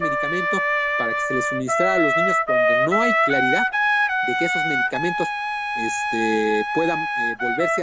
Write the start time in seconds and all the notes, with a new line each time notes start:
0.00 D5
1.67 E5
2.47 D#5
2.90 E5
3.29 F#5
3.72 G#5
4.09 F#5
4.92 G#5
7.39 F#5
7.59 E5